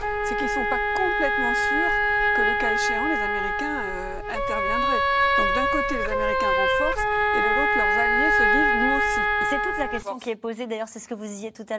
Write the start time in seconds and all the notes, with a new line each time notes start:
0.00 G#4
4.34 C#5
6.09 C5
6.96 G#4